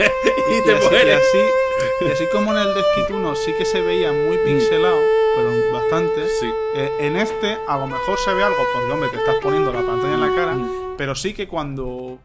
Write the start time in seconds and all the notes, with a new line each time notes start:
0.00 C5
2.48 D5
3.10 A4
7.89 B4
9.15 A4
9.42 G4
9.75 F#4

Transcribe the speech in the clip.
y, Y, te así, y, mueres. así, y así como en el de Skit 1 sí que se veía muy pixelado, pero bastante. Mm. Sí. eh, en este a lo mejor se ve algo, porque hombre, te estás poniendo la pantalla en la cara, Mm. pero sí que cuando